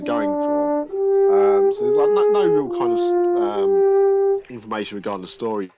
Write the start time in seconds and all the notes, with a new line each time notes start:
0.00 D4
0.89 G4
1.76 G#4
2.66 F4
3.53 G4